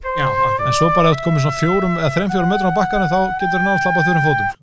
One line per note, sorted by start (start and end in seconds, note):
0.03 0.58 C5
0.58 1.12 D5
1.12 2.25 E5
2.27 3.39 F#5
3.39 4.52 G5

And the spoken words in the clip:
Já, En akkurat svo bara ef þú komið svona fjórum eða þreim fjórum metrum á bakkanu þá getur þú náttúrulega slappa þurrum fótum sko.